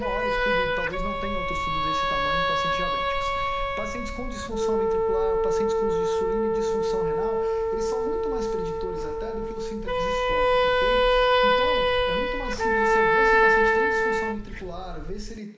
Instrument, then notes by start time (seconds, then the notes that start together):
oboe
0.00 B4
0.92 C#5
4.49 A4
9.87 B4
12.58 A4